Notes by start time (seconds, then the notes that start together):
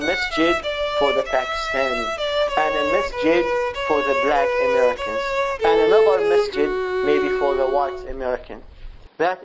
0.00 F#5
0.31 E5
0.62 D5
1.25 E5
2.17 D5
2.48 C#5
3.11 B4
3.74 C#5
4.34 B4
4.97 C#5
5.59 A4
6.18 G#4
6.53 F#4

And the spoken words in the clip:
masjid for the Pakistani, and a masjid for the black Americans, and another masjid maybe for the white American. That